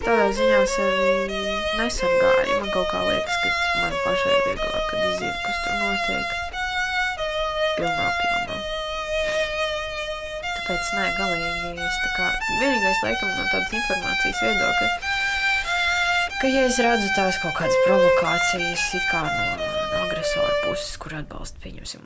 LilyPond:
\new Staff \with { instrumentName = "violin" } { \time 4/4 \tempo 4 = 92 ais'8 c''8 cis''4 dis''4 c''8. cis''16 | dis''4 f''4 cis''4 dis''4 | f''2 fis''4 dis''4 | f''4 dis''2. |
f''2 fis''4 a''4 | g''4 gis''8 g''8 f''4 g''4 | f''4 g''2 c''4 | f''8 g''16 gis''16 g''8 f''8 dis''4 d''4 | }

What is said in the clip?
tādā ziņā sevi nesargāju. Man kaut kā liekas, ka man pašai ir vieglāk, kad es zinu, kas tur notiek pilnā apjomā. Tāpēc nē, galīgi es tā kā vienīgais laikam no tādas informācijas viedokļa ka, ja es redzu tās kaut kādas provokācijas, it kā no, no agresora puses, kur atbalsta, pieņemsim,